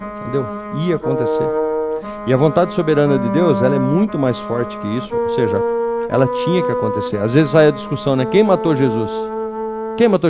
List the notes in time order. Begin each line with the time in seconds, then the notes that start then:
0.00 G#3
1.00 D#3
2.01 G#3
3.04 G3
4.06 G#3
5.09 A#3
6.09 B3
7.11 G#3
8.14 A3